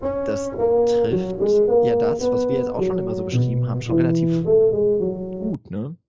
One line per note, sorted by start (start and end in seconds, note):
0.02 0.57 C#4
0.58 1.10 A#3
1.10 1.38 F#3
1.40 1.67 G#3
1.67 2.20 A#3
2.20 2.76 B3
2.78 3.32 F#3
3.32 3.87 B2
3.89 4.44 E3
4.45 4.72 A3
4.72 4.99 G#3
4.99 5.55 F#3